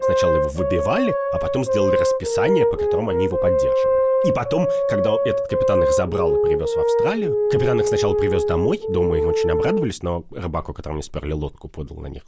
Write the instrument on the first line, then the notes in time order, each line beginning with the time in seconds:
horn
0.00 C5
0.55 C#5
1.65 C5
2.22 A#4
2.75 G#4
3.05 A#4
3.30 C5
4.43 C#5
5.49 C5
6.06 G#4
6.61 A#4
7.14 G#4
8.80 A4